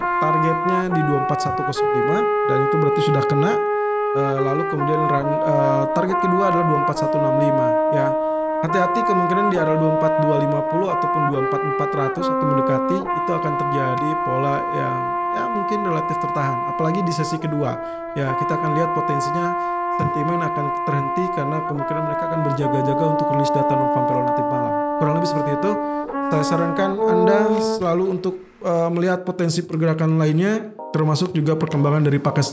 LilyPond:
\new Staff \with { instrumentName = "trombone" } { \time 4/4 \tempo 4 = 69 f'4 fis'4 gis'2~ | gis'4 g'8 f'8 dis'4 f'4 | dis'2 f'4 dis'4~ | dis'8 f'8 g'4 c'4 f'4~ |
f'1 | e'4 f'2.~ | f'4 e'4 d'2~ | d'2 cis'4 a4 | }